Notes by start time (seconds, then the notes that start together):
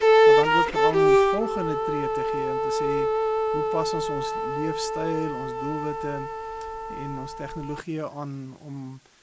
0.01 A4
0.44 A#4
0.74 A4
0.93 G4
1.39 A4